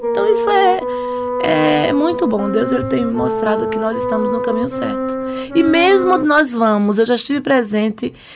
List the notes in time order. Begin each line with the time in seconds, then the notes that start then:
0.00 A#3
0.78 B3
2.35 C4
3.13 A3
3.89 B3
4.69 C4
5.49 C#4
5.88 C4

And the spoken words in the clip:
Então, isso é, é muito bom. Deus ele tem mostrado que nós estamos no caminho certo. E mesmo nós vamos, eu já estive presente